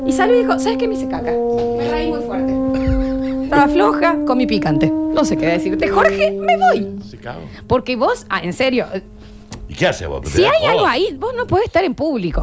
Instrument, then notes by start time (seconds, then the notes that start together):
tuba
0.00 C4
1.17 A#3
2.31 C4
3.48 D4
4.62 D#4
5.78 G3
6.93 G#3